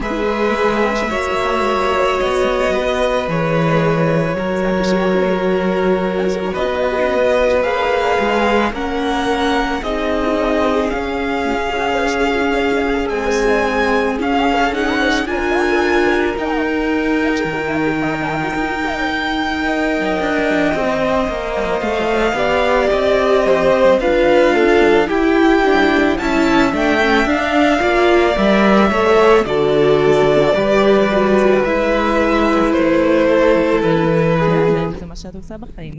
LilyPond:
<<
  \new Staff \with { instrumentName = "violin" } { \time 4/4 \tempo 4 = 55 e''2 dis''4 cis''4~ | cis''2 dis''4 f''4 | fis''4 dis''4 f''2 | gis''4 f''8 fis''8 gis''4 g''4~ |
g''1 | f''4 dis''4 f''4 g''4 | a''8 g''8 f''4 e''4 d''4~ | d''4 e''4 c''4 b'4 | }
  \new Staff \with { instrumentName = "violin" } { \time 4/4 b'4 cis''4. b'4. | ais'2 b'2 | ais'4 gis'2.~ | gis'2 ais'2~ |
ais'2 dis''2~ | dis''8 d''4 c''8 b'8 a'8 g'4 | e''4. d''4 cis''8 a'4 | b'2~ b'8 a'4 gis'8 | }
  \new Staff \with { instrumentName = "viola" } { \time 4/4 gis'4 fis'2 gis'4 | fis'2. gis'4 | cis'4 dis'4 cis'2 | gis4 cis'8 dis'8 f'4 dis'4~ |
dis'2 ais'4 c''4~ | c''8 g'4. f'4 e'8 d'8 | e'8 d'16 cis'16 d'8 f'8 ais'8 a'8 fis'4 | g'8 fis'8 e'2. | }
  \new Staff \with { instrumentName = "cello" } { \time 4/4 gis4 ais4 b4 e4 | fis2 b4 ais8 gis8 | ais4 c'4 cis'2 | c'4 cis'4 d'4 dis'4 |
dis4 dis'4. d'8 c'8 ais8 | a8 b8 c'4 d'4 e'4 | cis'8 a8 d'8 ais8 g8 a8 d4 | g4 gis4 a4 e4 | }
>>